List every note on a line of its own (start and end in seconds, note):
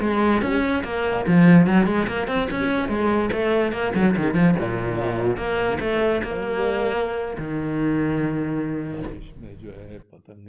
0.00 0.41 G#3
0.41 0.83 C#4
0.84 1.25 A#3
1.27 1.66 F3
1.66 1.86 F#3
1.86 2.06 G#3
2.07 2.27 A#3
2.27 2.48 C4
2.50 2.88 C#4
2.88 3.30 G#3
3.32 3.72 A3
3.72 3.92 A#3
3.94 4.15 F#3
4.16 4.34 D#3
4.34 4.55 F3
4.59 5.36 A#2
5.36 5.78 A#3
5.80 6.21 A3
6.23 7.37 A#3
7.37 9.03 D#3